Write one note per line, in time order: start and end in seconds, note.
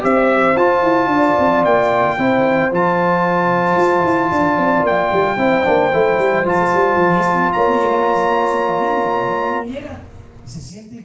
0.00 0.55 C4
0.00 0.54 G4
0.00 1.11 C5
0.00 0.57 E5
0.55 0.82 F4
0.55 2.18 F4
0.55 1.64 A5
0.82 1.07 E4
1.07 1.33 D4
1.07 2.17 D5
1.39 1.65 C4
1.65 2.18 A#3
1.65 2.72 G5
2.17 2.71 C4
2.17 2.71 E4
2.17 4.31 C5
2.71 3.76 F3
2.71 5.37 F4
2.71 4.85 A5
3.76 4.03 F4
4.04 4.30 E4
4.31 4.58 D4
4.31 5.40 D5
4.58 4.83 C4
4.83 5.09 A#3
4.83 6.46 G5
5.12 5.36 G3
5.36 5.63 C4
5.36 5.64 E4
5.36 7.53 C5
5.64 5.93 A#3
5.64 5.90 D4
5.93 6.18 A3
5.93 6.45 E4
6.18 6.45 G3
6.45 6.72 F3
6.45 9.67 F4
6.45 7.52 A5
6.74 6.95 G3
6.95 7.49 F3
7.52 9.70 A#3
7.52 9.68 C#5
7.52 9.66 A#5